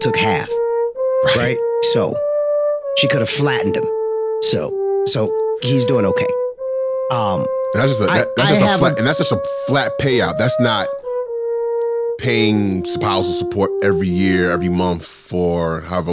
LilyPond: \new Staff \with { instrumentName = "horn" } { \time 4/4 \tempo 4 = 128 a'4 ais'4 c''4 ais'4~ | ais'8 d''4. cis''4 a'4~ | a'2 g'4 a'4 | b'2 c''2~ |
c''2 cis''2~ | cis''4. ais'8 dis''4 cis''8 b'8 | ais'2 gis'8. fis'16 f'4~ | f'4 g'4 f'2 | }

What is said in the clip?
took half, right. So she could have flattened him. So so he's doing okay. Um, And that's just a, that, that's I just a flat, a- and that's just a flat payout. That's not paying spousal support every year, every month for however